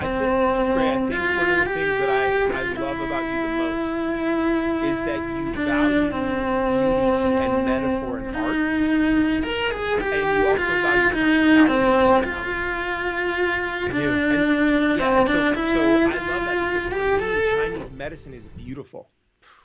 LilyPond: \new Staff \with { instrumentName = "cello" } { \time 4/4 \tempo 4 = 108 c'2 f'4 g'4~ | g'8 f'8 e'2.~ | e'2 d'4 c'4~ | c'2. dis'4~ |
dis'4 ais'8 gis'8 g'4 f'4 | dis'4 c'4 f'2~ | f'4 d'2 c'8 d'8 | e'4 f'4. g'8 a'4 | }